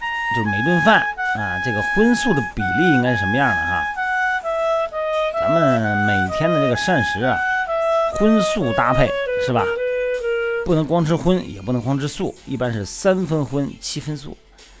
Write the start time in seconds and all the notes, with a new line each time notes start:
0.00 A#5
0.44 G#5
1.16 F#5
1.37 G#5
2.58 F#5
3.04 G#5
3.95 F#5
4.42 E5
4.91 D#5
5.32 E5
5.82 F#5
6.28 D#5
6.73 G#5
7.20 F#5
7.66 E5
8.11 D#5
8.60 C#5
8.83 D#5
9.05 C#5
9.26 B4
9.54 A#4
9.76 B4
10.20 A#4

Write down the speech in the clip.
就是每顿饭。啊，这个荤素的比例应该是什么样的哈？咱们每天的这个膳食啊，荤素搭配是吧？不能光吃荤，也不能光吃素，一般是三分荤，七分素。